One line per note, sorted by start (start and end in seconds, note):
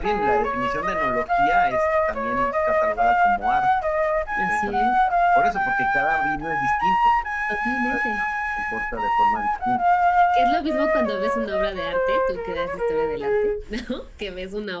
0.03 0.44 G#4
0.44 0.82 C#5
0.82 1.25 D#5
1.27 1.70 F5
1.70 2.13 D#5
2.14 2.52 C#5
2.52 2.95 D#5
2.96 3.39 F5
3.40 3.82 F#5
3.82 4.24 D#5
4.26 4.69 G#5
4.71 5.10 F#5
5.10 5.52 F5
5.53 6.38 G5
6.40 6.80 G#5
6.80 7.22 A#5
7.24 8.94 G#5
8.96 9.35 A#5
9.35 9.56 G#5
9.59 9.77 F#5
9.77 10.62 F5
10.65 11.04 D#5
11.04 11.47 C#5
11.49 11.70 D#5
11.73 11.91 C#5
11.91 12.34 C5
12.35 12.55 A#4
12.55 12.66 C5
12.66 12.77 C#5
12.78 13.19 A#4
13.19 13.62 G#4